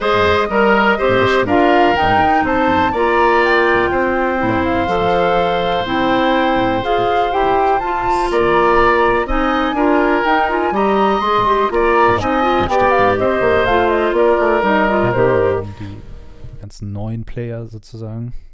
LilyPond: <<
  \new Staff \with { instrumentName = "flute" } { \time 4/4 \tempo 4 = 123 dis''2. f''4 | g''4 a''4 ais''4 g''4~ | g''4. f''2~ f''8 | g''2 f''4 g''4 |
a''4 ais''2 gis''4~ | gis''4 g''8 gis''8 ais''4 c'''4 | ais''4 gis''4 g''8 f''8 dis''4 | f''8 dis''8 d''4 dis''4 c''4 | }
  \new Staff \with { instrumentName = "oboe" } { \time 4/4 c''4 ais'4 c''4 ais'4~ | ais'4 c''4 d''2 | c''1~ | c''1~ |
c''4 d''2 dis''4 | ais'2 dis''2 | d''4 dis''4 d''4 c''4~ | c''4 ais'2. | }
  \new Staff \with { instrumentName = "clarinet" } { \time 4/4 gis'4 ais'4 g'4 f'4 | dis'2 f'2~ | f'4 e'4 a'2 | e'2 gis'4 g'4 |
f'2. dis'4 | f'4 dis'8 f'8 g'4 gis'8 g'8 | f'4 dis'8 f'8 g'2 | f'2 dis'8 f'8 g'4 | }
  \new Staff \with { instrumentName = "bassoon" } { \time 4/4 gis4 g4 c'4 d'4 | dis'4 c'4 ais2 | c'2 f2 | c'2 f'4 e'4 |
f'4 ais2 c'4 | d'4 dis'4 g4 gis4 | ais4 c'4 b4 c'8 ais8 | a4 ais8 a8 g4 dis4 | }
>>